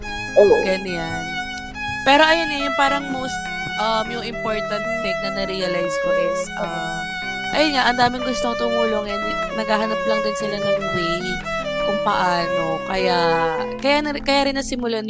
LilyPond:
\new Staff \with { instrumentName = "violin" } { \time 4/4 \tempo 4 = 139 gis''2 fis''2 | gis''2 e''4 fis''4~ | fis''2 e''2~ | e''4 cis''2 fis''4~ |
fis''2. d''4~ | d''4 e''4 cis''2~ | cis''8 d''8 e''4 fis''8 e''8 d''4 | cis''2 b'2 | }